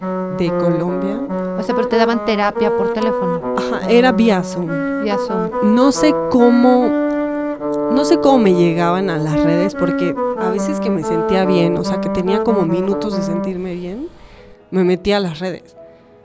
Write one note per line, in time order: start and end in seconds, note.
0.00 0.43 F#3
0.45 0.85 F3
0.85 1.28 C#3
1.28 1.67 F#3
1.67 1.88 B3
1.90 2.10 A#3
2.10 2.52 G#3
2.54 2.96 A#3
2.97 3.39 B3
3.39 3.80 B2
3.80 4.65 F#3
4.65 5.07 C#4
5.08 5.27 B3
5.27 5.48 A3
5.50 5.93 B3
5.93 6.35 E3
6.36 6.79 C#4
6.79 7.58 D4
7.58 9.27 D3
9.29 9.71 D4
9.72 10.14 C#4
10.14 10.35 B3
10.35 10.55 A3
10.55 10.97 G3
11.01 11.41 A3
11.41 11.83 D3
11.83 12.24 G3
12.24 12.46 A3
12.46 12.67 G3
12.67 12.88 F#3
12.89 13.09 D3
13.09 13.51 G3